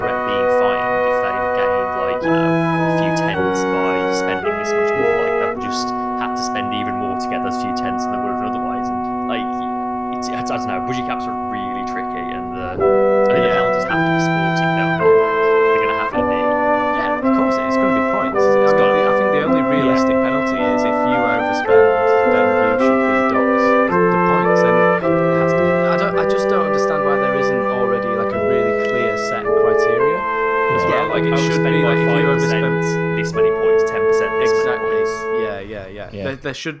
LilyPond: <<
  \new Staff \with { instrumentName = "trumpet" } { \time 4/4 \tempo 4 = 54 dis''2 gis''4 fis''4 | e''4 dis''2.~ | dis''2.~ dis''8 e''8~ | e''8 g''4 c''4 d''4 e''8~ |
e''8 d''4 e''4. f''16 g''16 f''8~ | f''8 e''8 d''8 c''8 d''8 e''4 d''8~ | d''4. e''4 d''8 c''4 | b'2 cis''2 | }
  \new Staff \with { instrumentName = "horn" } { \time 4/4 b'2. ais'4 | b'1~ | b'1~ | b'4. a'4 g'4.~ |
g'2.~ g'8 c''8~ | c''4 b'8 a'8 b'8 c''4 b'8~ | b'2~ b'8 gis'8 a'4 | gis'2 a'2 | }
  \new Staff \with { instrumentName = "trombone" } { \time 4/4 fis'2 e'8 dis'8 cis'4 | gis'4 fis'2.~ | fis'2.~ fis'8 b8~ | b8 e'2 d'4 c'8~ |
c'8 b4 c'4 d'4 a'8~ | a'8 g'4 a'4 g'4.~ | g'4. e'2~ e'8~ | e'1 | }
  \new Staff \with { instrumentName = "tuba" } { \time 4/4 b2 e4 fis4 | gis8 ais8 b2.~ | b2.~ b8 g8 | fis8 e4 a4 b4 c'8~ |
c'8 g4 c'4 b4 a8 | b8 c'4 f4 e8 f8 g8~ | g4. gis4 a4. | e2 a2 | }
>>